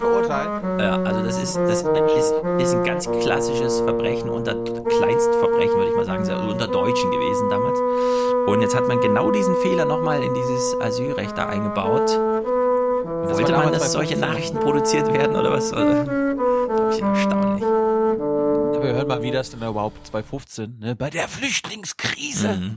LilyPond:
\new Staff \with { instrumentName = "bassoon" } { \time 4/4 \tempo 4 = 99 ais8 gis8 fis4. f8 dis4 | f4 ais,2. | ais2 fis4 b4~ | b1~ |
b2~ b8 gis4 a8~ | a8 b4 e2~ e8 | a2 d'8 cis'8 b8 a8 | g4 a4 d2 | }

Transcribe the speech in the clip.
verurteilen. Ja, also das ist, das, ist, menschlich. Ist, ist ein ganz klassisches Verbrechen unter Kleinstverbrechen, würde ich mal sagen, also unter Deutschen gewesen damals. Und jetzt hat man genau diesen Fehler nochmal in dieses Asylrecht da eingebaut. Wollte man, dass solche Nachrichten produziert werden oder was? Das habe ich erstaunlich. Wir hören mal, wie das denn überhaupt 2015, ne, bei der Flüchtlingskrise, mhm.